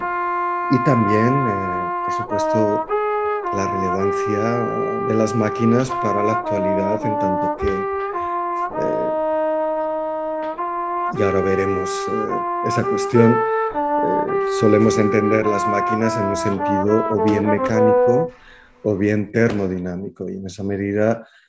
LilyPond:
\new Staff \with { instrumentName = "trombone" } { \time 4/4 \tempo 4 = 105 f'1 | dis'4 gis'4 f'4 g'4~ | g'2~ g'16 f'4 dis'8.~ | dis'16 d'4 g'4 f'4 dis'8.~ |
dis'2~ dis'8 f'4 g'8~ | g'4. f'4 g'8 a'4 | d'4 g'2 f'4 | e'4 d'8 e'8 a8 d'16 c'16 b4 | }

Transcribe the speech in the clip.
Y también, por supuesto, la relevancia de las máquinas para la actualidad en tanto que y ahora veremos esa cuestión, solemos entender las máquinas en un sentido o bien mecánico o bien termodinámico, y en esa medida